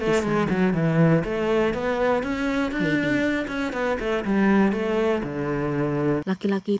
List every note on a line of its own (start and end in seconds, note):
0.00 0.22 A3
0.22 0.47 G#3
0.49 0.73 F#3
0.73 1.23 E3
1.24 1.74 A3
1.74 2.23 B3
2.23 2.71 C#4
2.71 3.46 D4
3.47 3.72 C#4
3.72 3.97 B3
3.99 4.24 A3
4.24 4.72 G3
4.72 5.22 A3
5.22 6.22 D3